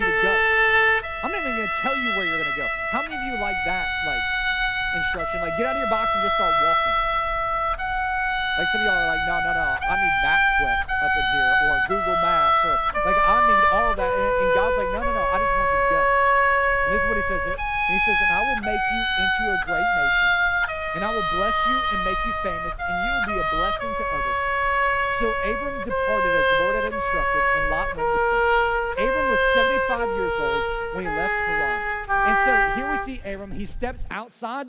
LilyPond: \new Staff \with { instrumentName = "oboe" } { \time 4/4 \tempo 4 = 58 a'4 e''2 fis''4~ | fis''4 e''2~ e''8 fis''8~ | fis''4. g''4 fis''4 e''8~ | e''8 d''4 b'4 cis''4.~ |
cis''4 gis''4 fis''4 f''4 | dis''2 f''8 dis''8 cis''4~ | cis''4 c''4 cis''4 ais'4 | c''4 ais'4 gis'4 g'4 | }